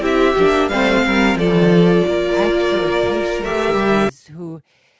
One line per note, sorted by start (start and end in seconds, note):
0.00 0.34 C4
0.00 0.34 E4
0.00 0.70 G4
0.00 0.68 E5
0.36 0.70 A#3
0.36 0.71 D4
0.68 1.06 A3
0.68 1.39 C4
0.68 1.04 C5
0.68 1.37 F5
1.06 1.35 G3
1.06 1.38 A#4
1.35 2.03 F3
1.35 3.44 F4
1.35 2.07 A4
1.35 3.42 D5
2.07 3.42 A#3
2.07 4.09 A#4
3.42 3.73 A3
3.42 4.09 G4
3.42 4.09 E5
3.73 4.08 G3